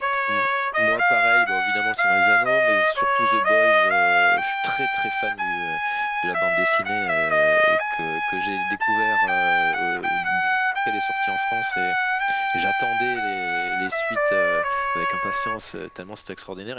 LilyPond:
\new Staff \with { instrumentName = "trumpet" } { \time 4/4 \tempo 4 = 123 cis''4. dis''8 f''4 fis''4 | f''4 dis''4 cis''4 dis''4 | f''4 g''2 gis''4~ | gis''4 e''4 fis''8 e''8 dis''4 |
gis''2 a''4 g''4 | fis''8 g''8 fis''4 g''2 | fis''4 g''2 fis''4~ | fis''8 e''8 d''4 cis''2 | }